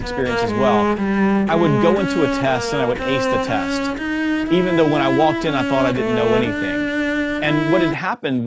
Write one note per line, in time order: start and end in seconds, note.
0.02 0.26 B3
0.26 0.47 A#3
0.47 0.97 G#3
0.97 1.47 G3
1.49 1.97 G#3
1.97 2.45 C#4
2.45 2.94 A#3
2.98 3.47 C4
3.47 3.97 C#4
3.97 4.46 D#4
4.46 5.45 E4
5.45 5.95 C#4
5.95 6.44 A3
6.44 7.43 D4
7.44 7.94 E4